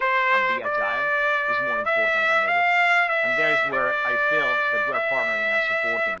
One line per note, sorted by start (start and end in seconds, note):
0.00 0.62 C5
0.64 1.85 D5
1.85 2.47 E5
2.47 3.08 F5
3.08 3.70 E5
3.71 4.93 D5
4.93 6.17 E5